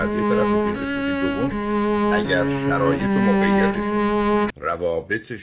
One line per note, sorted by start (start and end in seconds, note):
0.00 0.74 G#3
0.75 1.50 C#4
1.51 2.24 G#3
2.24 2.99 C#3
2.99 3.74 G3
3.74 4.49 G#3